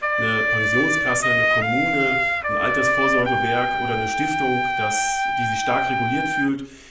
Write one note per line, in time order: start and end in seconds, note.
0.01 1.22 D5
1.22 1.61 D#5
1.61 2.43 F5
2.43 3.24 D5
3.25 6.48 G5